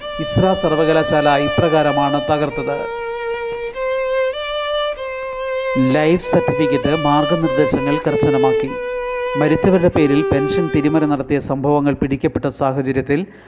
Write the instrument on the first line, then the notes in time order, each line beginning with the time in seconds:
violin
0.00 D5
2.49 A#4
3.74 C5
4.33 D5
4.96 C5
6.22 B4
6.83 D5
7.42 C5
7.73 B4
8.07 A4
8.66 B4
9.93 G4